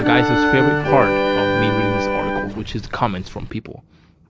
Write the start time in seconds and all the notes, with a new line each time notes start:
0.00 D4 A4 F#5
0.57 D3
0.83 G3 B4 G5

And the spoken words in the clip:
guys' favorite part of me reading these articles, which is the comments from people.